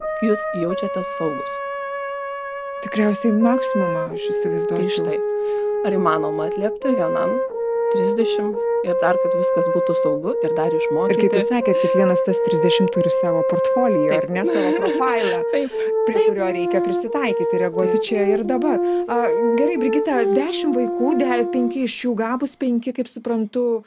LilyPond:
\new Staff \with { instrumentName = "horn" } { \time 4/4 \tempo 4 = 88 dis''4 cis''2.~ | cis''4 c''4 gis'2~ | gis'2 c''4 ais'4 | gis'8 ais'8 c''2 ais'4~ |
ais'4 c''4 ais'4 c''4~ | c''4 ais'2 a'4 | f'4 ais'4 a'8 g'8 f'4 | ais'4 a'8 g'8 f'2 | }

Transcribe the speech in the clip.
kai jūs jaučiatės saugūs Tikriausiai maksimumą aš įsivaizduoju. Tai štai, ar įmanoma atliepti vienam 30 ir dar, kad viskas būtų saugu ir dar išmokyti. Ir kaip jūs sakėte, kiekvienas tas 30 turi savo portfolijo, ar ne savo profilą, prie Taip. kurio reikia prisitaikyti, reaguoti Taip. čia ir dabar. A, gerai, Brigita, 10 vaikų, 5 iš jų gabus, 5, kaip suprantu,